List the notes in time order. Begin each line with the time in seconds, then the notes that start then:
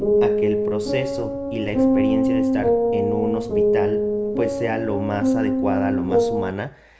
0.00 G#3
0.85 C#4
1.74 C4
2.61 A#3
3.49 G#3
4.34 C#4
5.21 C4
6.10 A#3